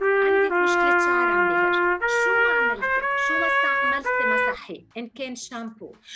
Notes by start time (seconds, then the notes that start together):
0.00 G4
0.50 F4
2.00 A#4
2.81 C5
3.01 C#5
4.05 B4